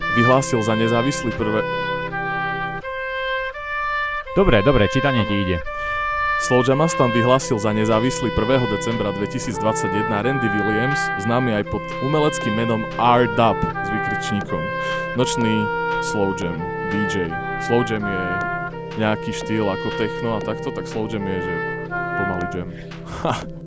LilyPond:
\new Staff \with { instrumentName = "oboe" } { \time 4/4 \tempo 4 = 85 d''8 c''4. b'4 g'4 | c''4 d''4 c''2 | d''4. c''4 b'4.~ | b'4. a'4 g'4.~ |
g'8 c''2 ais'8 a'8 g'8~ | g'8 c''4 ais'2 a'8~ | a'8 g'4 f'4 ais'4.~ | ais'2 a'4 f'4 | }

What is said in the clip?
vyhlásil za nezávislý prvé... Dobre, dobre, čítanie Áno. ti ide. Slowjamastan vyhlásil za nezávislý 1. decembra 2021 Randy Williams, známy aj pod umeleckým menom R-Dub s vykričníkom. Nočný slow jam, DJ. Slow jam je nejaký štýl ako techno a takto, tak slow jam je, že pomalý jam.